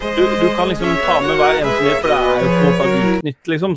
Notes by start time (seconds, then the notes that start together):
0.00 G#3 G#4 C5 D#5
0.79 C#4 C#5 E5
1.01 B3
1.21 A#3 F#4 F#5
1.40 A#4
1.61 G#3 G#4 B4 E5
1.81 A#3 C#5
2.01 B3 F#4 D#5
2.20 B4
2.37 F3 C#5
2.44 G#4
2.80 F#3 F#4 A#4
3.03 E4